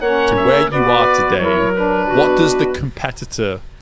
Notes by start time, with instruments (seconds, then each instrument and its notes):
0.00 bassoon A#3, saxophone C#4, clarinet C#5, oboe F#5
0.36 oboe E5
0.70 bassoon B3, saxophone F#4, clarinet B4, oboe D5
1.37 bassoon F#3, saxophone E4, clarinet A#4, oboe C#5
1.75 saxophone D4, oboe B4
2.07 bassoon B2, clarinet F#4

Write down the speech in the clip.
to mm. where you are today, what does the competitor